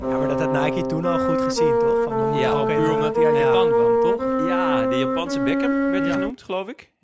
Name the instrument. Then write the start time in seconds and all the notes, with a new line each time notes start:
bassoon
0.00 C3
1.01 C4
1.55 A#3
2.08 A3
3.13 A#3
4.17 C4
5.24 C#4